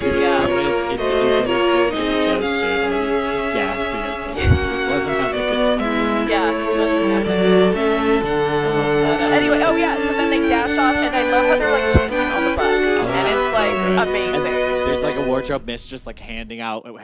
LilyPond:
<<
  \new Staff \with { instrumentName = "violin" } { \time 4/4 \tempo 4 = 124 cis''2 dis''4 cis''4 | dis''4 f''4 e''2~ | e''4 fis''4. e''8 d''4 | e''4 cis''2 d''4 |
e''4 fis''2. | a''4. g''8 fis''4 g''4 | fis''4 g''4 fis''4 e''4~ | e''4 dis''2. | }
  \new Staff \with { instrumentName = "violin" } { \time 4/4 gis'4 ais'4 c''4 ais'4 | gis'1~ | gis'4 fis'2. | e'2 a'2~ |
a'1~ | a'2. b'4 | c''4 b'4 a'8 gis'8 ais'8 b'8 | cis''4 b'2. | }
  \new Staff \with { instrumentName = "viola" } { \time 4/4 f'2 fis'4 f'4 | dis'4 cis'2.~ | cis'2. b4~ | b4 a4 e'4 fis'4 |
cis'4 d'2. | e'8 d'8 e'4 d'2 | a'4 d'8 e'8 fis'4 g'4 | fis'1 | }
  \new Staff \with { instrumentName = "cello" } { \time 4/4 cis'4 ais4 a4 ais4 | c'4 cis'2.~ | cis'4 ais2 b4 | gis4 a4. g8 fis4 |
a4 d2 d'4 | cis'2 d'4 b4 | a4 b8 cis'8 d'4 cis'8 b8 | ais8 fis8 b2. | }
>>